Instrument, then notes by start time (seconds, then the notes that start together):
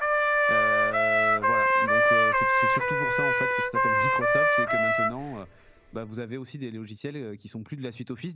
trumpet
0.00 D5
0.92 E5
1.42 C5
1.86 D5
2.33 C5
2.79 B4
3.74 C5
4.21 D5
4.67 E5